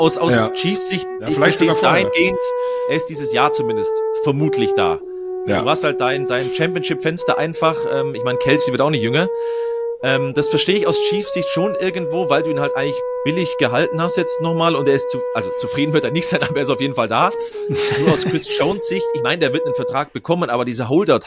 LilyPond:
\new Staff \with { instrumentName = "horn" } { \time 4/4 \tempo 4 = 96 fis'2 g'8 a'8 b'4~ | b'4 a'2 g'4 | fis'2.~ fis'8 b'8 | ais'4 b'4 ais'2 |
b'8 a'8 gis'4 cis''4 b'4~ | b'1~ | b'2.~ b'8 ais'8 | gis'4 fis'8 gis'8 ais'4 b'4 | }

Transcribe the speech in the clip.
Aus, aus ja. Chiefs Sicht, ja, ich vielleicht sogar dahingehend, er ist dieses Jahr zumindest vermutlich da. Ja. Du hast halt dein, dein Championship-Fenster einfach, ähm, ich meine, Kelsey wird auch nicht jünger. Ähm, das verstehe ich aus Chiefs Sicht schon irgendwo, weil du ihn halt eigentlich billig gehalten hast jetzt nochmal und er ist zu, also zufrieden wird er nicht sein, aber er ist auf jeden Fall da. Nur aus Chris Jones Sicht, ich meine, der wird einen Vertrag bekommen, aber dieser Holdout